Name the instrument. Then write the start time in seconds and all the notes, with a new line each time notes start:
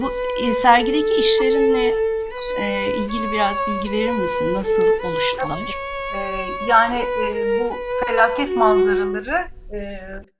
viola
0.00 B4
0.77 A4
2.30 B4
3.08 C#5
3.84 B4
4.64 A4
4.99 B4
5.38 C#5
6.95 B4
7.33 A#4
7.70 B4
8.45 F#4